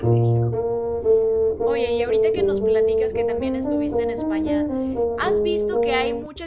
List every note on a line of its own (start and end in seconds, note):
0.01 0.52 A#2
0.52 1.03 A#3
1.03 1.55 A3
1.59 2.08 A#3
2.08 2.34 A3
2.36 2.60 G3
2.60 3.12 A3
3.14 3.40 A#3
3.40 3.64 C4
3.64 3.90 D4
3.91 4.17 A#3
4.17 4.43 D#4
4.46 4.68 D4
4.68 4.94 C4
4.95 5.21 A#3
5.23 5.72 G#3
5.72 6.24 A#3